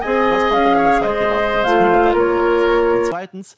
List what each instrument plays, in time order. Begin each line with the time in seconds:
0.00 bassoon C4, clarinet G#4, oboe D#5, flute G#5
0.51 bassoon C#4, flute F5
0.77 oboe C#5
1.01 bassoon G#3, oboe C5, flute D#5
1.63 bassoon A3, clarinet F4, flute F5
2.12 bassoon A#3, oboe A#4, flute C#5